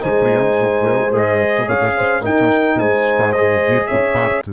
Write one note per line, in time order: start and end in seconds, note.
0.00 1.68 G#3
0.00 1.10 D#4
0.00 1.66 C5
0.00 1.13 G#5
1.12 2.22 G#4
1.12 1.68 D#5
1.66 2.24 C#4
1.66 1.93 C#5
1.66 2.23 F5
1.96 2.21 C5
2.21 3.32 D#4
2.21 2.78 D#4
2.21 2.76 A#4
2.21 2.79 G5
2.78 3.88 G#3
2.78 3.88 C5
2.78 3.32 G#5
3.32 4.41 G#4
3.32 3.86 D#5
3.86 4.41 C#4
3.86 4.41 C#5
3.86 4.41 E5